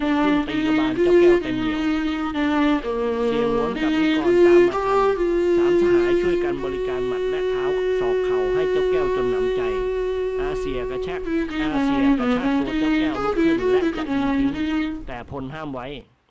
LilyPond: \new Staff \with { instrumentName = "viola" } { \time 4/4 \tempo 4 = 128 d'4 dis'4 f'4 dis'4~ | dis'4 d'4 ais2 | dis'4 f'4 g'4 f'4~ | f'2 fis'2~ |
fis'1~ | fis'1 | e'8 dis'8 cis'4 b8 cis'8 dis'4 | gis'8 e'8 fis'8 e'16 dis'16 cis'4 dis'4 | }